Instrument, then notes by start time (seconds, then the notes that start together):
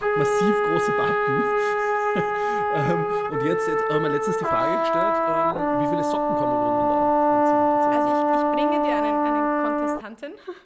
trombone
0.01 G#4
3.32 A4
4.43 E4
5.56 D4